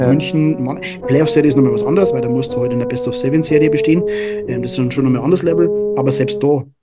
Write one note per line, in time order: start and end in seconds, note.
0.02 1.01 F#3
1.02 1.21 B3
1.21 1.46 A#3
1.48 1.98 G#3
1.98 2.48 A#3
2.49 3.48 B3
3.48 3.94 A3
3.94 4.44 G#3
4.47 4.94 F#3
4.94 5.44 C#3
5.45 6.44 G#3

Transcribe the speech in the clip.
ob Ja, München, Mann, Playoff-Serie ist nochmal was anderes, weil da musst du heute in der Best-of-Seven-Serie bestehen, ähm, das ist dann schon nochmal ein anderes Level, aber selbst da